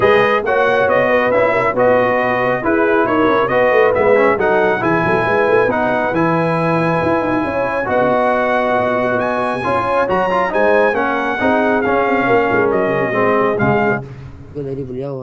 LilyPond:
<<
  \new Staff \with { instrumentName = "trumpet" } { \time 4/4 \tempo 4 = 137 dis''4 fis''4 dis''4 e''4 | dis''2 b'4 cis''4 | dis''4 e''4 fis''4 gis''4~ | gis''4 fis''4 gis''2~ |
gis''2 fis''2~ | fis''4 gis''2 ais''4 | gis''4 fis''2 f''4~ | f''4 dis''2 f''4 | }
  \new Staff \with { instrumentName = "horn" } { \time 4/4 b'4 cis''4. b'4 ais'8 | b'2 gis'4 ais'4 | b'2 a'4 gis'8 a'8 | b'1~ |
b'4 cis''4 dis''2~ | dis''2 cis''2 | c''4 ais'4 gis'2 | ais'2 gis'2 | }
  \new Staff \with { instrumentName = "trombone" } { \time 4/4 gis'4 fis'2 e'4 | fis'2 e'2 | fis'4 b8 cis'8 dis'4 e'4~ | e'4 dis'4 e'2~ |
e'2 fis'2~ | fis'2 f'4 fis'8 f'8 | dis'4 cis'4 dis'4 cis'4~ | cis'2 c'4 gis4 | }
  \new Staff \with { instrumentName = "tuba" } { \time 4/4 gis4 ais4 b4 cis'4 | b2 e'4 dis'8 cis'8 | b8 a8 gis4 fis4 e8 fis8 | gis8 a8 b4 e2 |
e'8 dis'8 cis'4 b2~ | b2 cis'4 fis4 | gis4 ais4 c'4 cis'8 c'8 | ais8 gis8 fis4 gis4 cis4 | }
>>